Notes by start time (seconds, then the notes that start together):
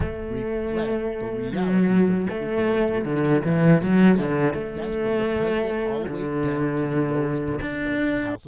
0.00 A3
1.51 F#3
2.29 A3
3.04 D3
3.44 E3
3.81 F#3
4.18 D3
4.53 A3
6.08 D3
7.61 D4